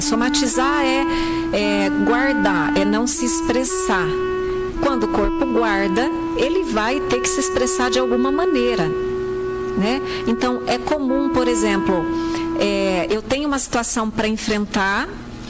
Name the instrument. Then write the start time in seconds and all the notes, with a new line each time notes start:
clarinet
0.00 D4
0.50 E4
1.58 D4
3.14 E4
3.66 F#4
4.72 E4
6.84 F#4
11.05 E4